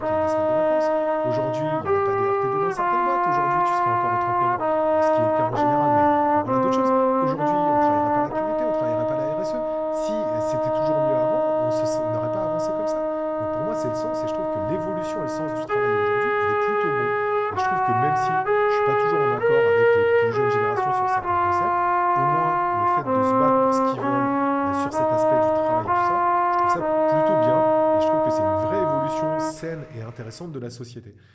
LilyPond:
\new Staff \with { instrumentName = "trombone" } { \time 4/4 \tempo 4 = 65 dis'2 g'4 f'4~ | f'4 dis'4 d'4 c'4 | d'4 dis'2.~ | dis'1~ |
dis'4 gis'2 fis'4 | gis'4 ais'4 gis'8 fis'8 f'4~ | f'4 c'4 cis'4 dis'4 | f'4 dis'2. | }